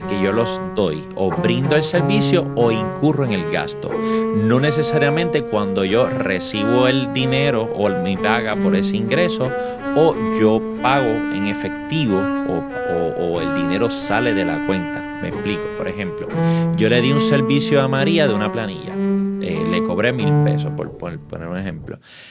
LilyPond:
\new Staff \with { instrumentName = "double bass" } { \time 4/4 \tempo 4 = 92 fis2 f8 dis8 cis4 | fis4 gis4 a4 ais4~ | ais4 c'4 cis'4 ais4 | b8 a8 g4 a8 b8 cis'8 a8~ |
a8 d'2 cis'4 b8~ | b8 cis'4 d'2 gis8~ | gis4 e4 a4. g8 | fis4 g4 a4 d4 | }